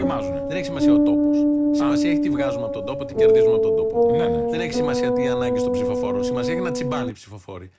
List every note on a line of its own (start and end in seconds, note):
0.00 0.78 C#4
0.78 2.35 D4
2.35 3.14 C#4
3.15 3.93 A3
3.93 4.72 A#3
4.73 7.10 B3